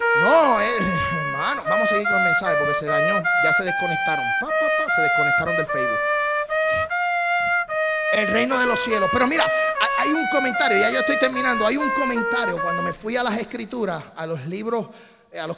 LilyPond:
\new Staff \with { instrumentName = "trumpet" } { \time 4/4 \tempo 4 = 148 ais'4 cis''2. | dis''4 f''4 d''4 dis''4 | f''4 g''2 dis''4 | f''4. dis''8 d''2 |
dis''4 f''2 dis''4~ | dis''4 b'4 cis''4 dis''4 | cis''4 fis''4 f''4 dis''4 | cis''4 c''4 ais'4 cis''4 | }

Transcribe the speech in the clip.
No, hermano, vamos a seguir con el mensaje porque se dañó, ya se desconectaron. Pa, pa, pa, se desconectaron del Facebook. El reino de los cielos. Pero mira, hay un comentario, ya yo estoy terminando. Hay un comentario cuando me fui a las escrituras, a los libros eh, a los